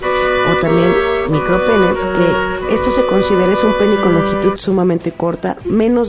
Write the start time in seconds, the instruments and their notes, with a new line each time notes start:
0.00 bassoon B3, clarinet F#4, oboe B4, flute D5
0.63 bassoon A#3, clarinet G4, oboe C#5, flute E5
1.29 bassoon B3, clarinet F#4, oboe B4, flute D5
1.94 oboe A#4, flute C#5
2.00 bassoon F#3
2.59 bassoon B3, oboe B4, flute D5
3.92 bassoon G3, clarinet G4